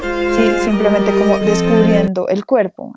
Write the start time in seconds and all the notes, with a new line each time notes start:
0.00 G#3 F4 C5 F5
0.67 G3 G4 A#4 D#5
1.40 F3 C4 A4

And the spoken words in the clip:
Sí, simplemente como descubriendo el cuerpo.